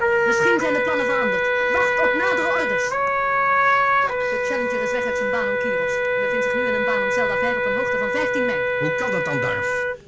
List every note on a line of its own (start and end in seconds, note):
0.00 0.59 A#4
0.59 2.90 B4
2.90 4.08 C#5
4.09 9.97 B4